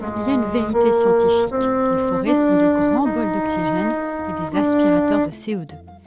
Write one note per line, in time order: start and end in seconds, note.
0.00 0.72 G#3
0.72 1.48 A#3
1.50 2.24 C4
2.24 3.00 D4
3.03 4.52 D#4
4.52 5.28 D4